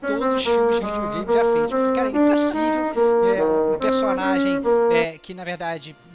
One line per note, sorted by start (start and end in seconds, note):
0.02 0.20 C#4
0.20 0.41 C4
0.44 0.81 A#3
0.81 1.23 G#3
1.26 1.68 A#3
1.69 2.11 C4
2.12 2.53 D4
2.53 2.94 D#4
2.94 3.36 A#3
3.36 3.78 D#3
3.79 4.19 C4
4.19 4.61 C#4
4.63 5.05 A#3